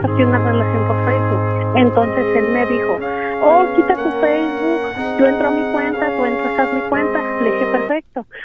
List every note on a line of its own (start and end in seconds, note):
0.00 1.97 G#2
0.00 2.97 C4
0.00 2.00 D#4
0.00 2.00 G#4
2.00 2.97 G#3
2.00 3.96 G#4
2.00 2.98 D#5
2.97 3.46 C#4
2.97 4.94 C#4
2.97 3.97 F5
3.47 3.95 B3
3.95 4.93 A#3
3.95 4.94 A#4
3.95 5.92 F#5
4.95 5.93 C4
4.95 5.94 D#4
4.95 7.42 G#4
5.92 6.91 C#4
5.92 6.92 C#4
5.92 6.91 F5
6.92 7.42 G#3
6.92 7.89 C4
6.92 7.89 D#5
7.42 7.89 G3
7.42 7.89 A#4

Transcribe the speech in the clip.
así una relación por Facebook. Entonces él me dijo, oh, quita tu Facebook, yo entro a mi cuenta, tú entras a mi cuenta. Le dije, perfecto.